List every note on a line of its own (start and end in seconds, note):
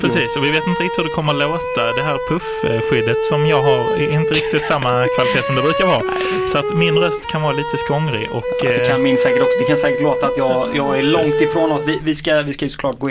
0.00 1.20 A#4
1.23 2.39 B4
2.39 4.79 A4
4.82 5.38 B4
5.38 5.98 C#5
5.99 6.59 F#4
6.59 7.19 G#4
7.22 8.41 A#4
8.41 10.81 B4
10.81 12.01 A4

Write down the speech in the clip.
Precis, och vi vet inte riktigt hur det kommer att låta. Det här puffskyddet som jag har är inte riktigt samma kvalitet som det brukar vara. Så att min röst kan vara lite skångrig. Och, ja, det kan min säkert också. Det kan säkert låta att jag jag, är långt ifrån något. Vi, vi, ska, vi ska ju såklart gå